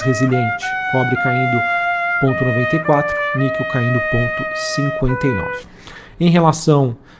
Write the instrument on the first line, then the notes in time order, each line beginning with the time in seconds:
trumpet
0.00 D#5
0.31 F5
0.61 F#5
1.15 F5
2.27 D#5
2.84 D5
3.37 D#5
5.07 B4